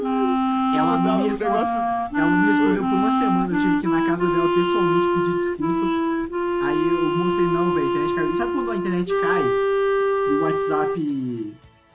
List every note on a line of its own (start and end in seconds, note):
0.00 1.40 C4
1.40 2.10 A#3
2.10 2.77 D4
2.77 3.47 C4
3.49 3.81 D4
3.81 4.16 E4
4.17 5.56 F4
5.58 6.28 E4
6.29 9.06 F4
9.06 10.98 G4